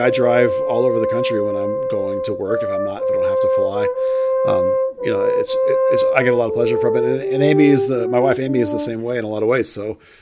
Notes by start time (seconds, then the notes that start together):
0.00 C5
2.46 D5
2.98 C5
3.72 B4
3.94 C5
4.97 B4
5.46 C5
6.17 B4
6.45 A4
7.19 G4
7.91 F#4
8.45 D4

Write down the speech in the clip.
I drive all over the country when I'm going to work. If I'm not, if I don't have to fly, um, you know, it's, it's I get a lot of pleasure from it. And, and Amy is the my wife. Amy is the same way in a lot of ways. So.